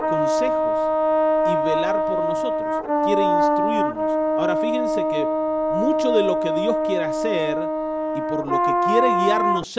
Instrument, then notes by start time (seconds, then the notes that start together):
trombone
0.00 D#4
2.84 D4
3.94 D#4
8.49 F4